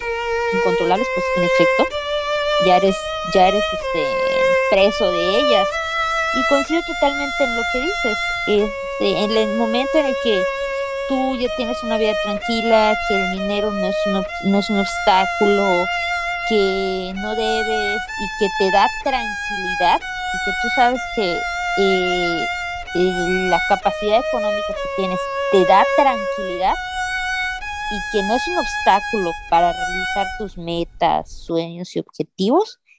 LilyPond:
\new Staff \with { instrumentName = "violin" } { \time 4/4 \tempo 4 = 63 ais'4 c''4 d''4 dis''4 | c''4 d''4 e''4 f''4~ | f''4 cis''2. | dis''4 f''4 dis''4 f''4~ |
f''2 fis''4 a''4 | gis''4 fis''4 f''2 | fis''4 dis''4 cis''2 | fis''4 gis''2 fis''4 | }